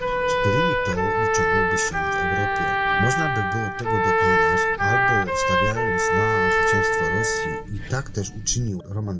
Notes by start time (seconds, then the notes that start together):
0.00 B4
0.95 A4
1.92 G4
3.84 A4
4.77 G4
5.26 C5
5.75 A4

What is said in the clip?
z którymi to liczono by się w Europie. Można by było tego dokonać albo stawiając na zwycięstwo Rosji i tak też uczynił Roman